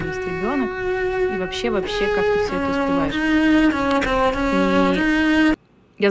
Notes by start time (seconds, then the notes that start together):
0.00 F#4
1.86 G#4
2.48 C#4
3.10 D#4
3.72 C#4
4.05 C4
4.33 C#4
4.95 D#4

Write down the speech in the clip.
есть ребенок, и вообще, вообще, как ты все это успеваешь?» И я